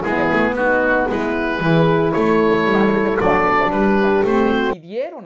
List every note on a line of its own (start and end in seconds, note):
0.00 0.31 G#3
0.00 1.59 B3
0.00 0.53 E4
0.00 0.55 G#4
0.32 0.53 A3
0.53 1.06 B3
0.53 1.08 D#4
0.53 1.08 F#4
1.08 1.60 G#3
1.08 1.61 E4
1.08 2.12 B4
1.59 2.12 E3
1.59 3.17 E4
1.59 2.14 G#4
2.12 2.64 A3
2.12 3.72 A4
2.12 3.18 C#5
2.64 3.17 G3
3.20 3.69 F#3
3.20 4.25 D4
3.20 3.71 D5
3.69 4.22 G3
3.69 4.49 G4
3.69 4.24 B4
4.24 4.73 A3
4.24 4.73 C4
4.24 4.73 C5
4.49 4.73 F#4